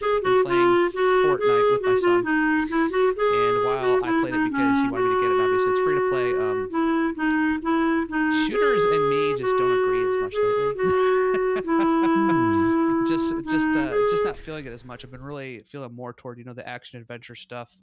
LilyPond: \new Staff \with { instrumentName = "clarinet" } { \time 4/4 \tempo 4 = 134 gis'8 fis'8 f'4 fis'4 gis'4 | fis'8 f'8 dis'4 e'8 fis'8 gis'4~ | gis'8 fis'8 e'8 dis'8 cis'4 fis'4~ | fis'2. e'4 |
dis'4 e'4 dis'4 gis'4~ | gis'4 fis'2 gis'4 | fis'2 e'2~ | e'2 dis'4 gis'4 | }